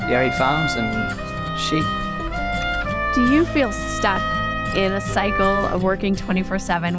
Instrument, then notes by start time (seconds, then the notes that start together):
oboe
0.00 F5
1.17 D#5
2.30 F5
2.84 D5
3.46 D#5
5.17 D5